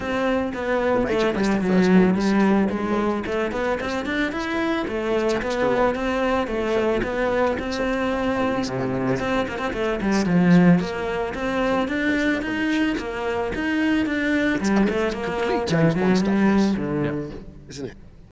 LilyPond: \new Staff \with { instrumentName = "cello" } { \time 4/4 \tempo 4 = 111 c'4 b4 a8 g8 fis4 | g4 gis4 a8 b8 c'8 d'8 | e'4 a4 b4 c'4 | a4 b4 c'2 |
c4 c'8 ais16 c'16 a8 g8 f4 | ais4 c'4 d'4 dis'4 | ais4 dis'4 d'4 g8 a8 | ais4 e8 fis8 g4 d4 | }